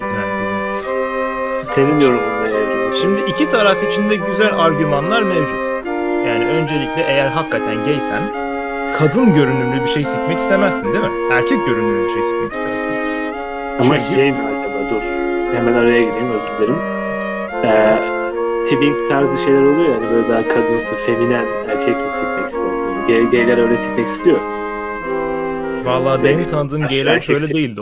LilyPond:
<<
  \new Staff \with { instrumentName = "trumpet" } { \time 4/4 \tempo 4 = 72 d''4 dis''4 f''4 dis''8 d''8~ | d''2 dis''4 f''4 | g''4 gis''4 f''4 fis''4 | f''4 cis''2 dis''4 |
f''1 | dis''4 f''4 cis''4 c''4 | dis''2 f''4 cis''4 | dis''8. cis''16 c''4.~ c''16 ais'16 gis'4 | }
  \new Staff \with { instrumentName = "saxophone" } { \time 4/4 b'4 c''4 d''4 c''4~ | c''4 b'4 c''4 ais'4~ | ais'4 gis'2 ais'4 | c''4 ais'2 gis'4~ |
gis'2. cis''4~ | cis''4 c''4 ais'4 gis'4~ | gis'8 ais'8 c''4 cis''4 f'4 | ais'4 gis'4 g'4 f'4 | }
  \new Staff \with { instrumentName = "viola" } { \time 4/4 g'2 gis'4 g'4 | gis'4 g'2 f'4 | dis'2 cis'2 | c'4 f'2 dis'4 |
cis'2 f'4 ais'4~ | ais'4 f'2. | dis'4 gis'2 cis'4 | dis'2 c'2 | }
  \new Staff \with { instrumentName = "bassoon" } { \time 4/4 g4 c'4 b4 c'4 | f4 g4 c'4 d'4 | dis'4 c'4 cis'4 ais4 | a4 ais2 c'4 |
cis'4 cis4 cis'8 c'8 ais8 gis8 | g4 a4 ais4 f4 | c'8 ais8 gis4 cis'8 c'8 ais8 gis8 | g4 gis4 e4 f4 | }
>>